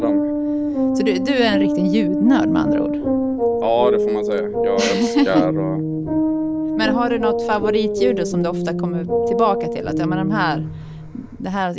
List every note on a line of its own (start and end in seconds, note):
0.00 0.73 D4
0.73 1.49 C4
1.51 2.25 D4
2.25 2.63 D#4
2.64 3.02 D4
3.03 3.37 C4
3.37 3.75 A#3
3.77 4.53 G#3
4.53 5.29 A#3
5.29 6.04 D#3
6.06 6.82 D#4
6.83 7.19 C4
7.19 7.57 A#3
7.60 7.96 G#3
7.96 8.31 G3
8.31 9.07 F3
9.08 9.84 A#3
9.84 10.60 D#3